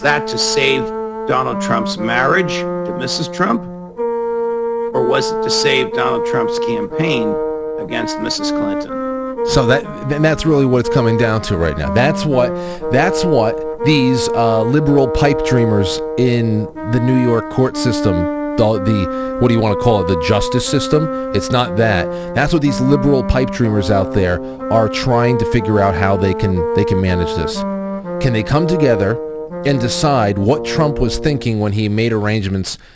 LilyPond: \new Staff \with { instrumentName = "bassoon" } { \time 4/4 \tempo 4 = 61 a4. g8 f2 | ais4 a4 ais4 dis4 | dis'8 d'8 c'8 ais8 gis4 ais8 gis8 | g8 f8 dis4 ais4 dis4~ |
dis4 dis'4 d'4 c'4 | b4 c'4 f4 g4 | c4 c'8 ais8 a4 ais8 a8 | g8 f8 dis4 f4 ais,4 | }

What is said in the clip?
that to save Donald Trump's marriage to Mrs. Trump? Or was it to save Donald Trump's campaign against Mrs. Clinton? So that and that's really what it's coming down to right now. That's what that's what these uh, liberal pipe dreamers in the New York court system, the, the what do you want to call it, the justice system? It's not that. That's what these liberal pipe dreamers out there are trying to figure out how they can they can manage this. Can they come together and decide what Trump was thinking when he made arrangements